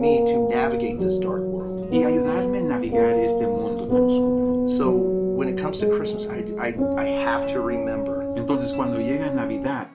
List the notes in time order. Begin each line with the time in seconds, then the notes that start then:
0.00 A#3
0.98 F#3
1.90 B3
2.91 A#3
3.90 B3
4.83 F#3
5.79 G#3
6.77 C#4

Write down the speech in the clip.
me to navigate this dark world. y ayudarme a navegar este mundo tan oscuro. So when it comes to Christmas, I, I, I have to remember Entonces cuando llega Navidad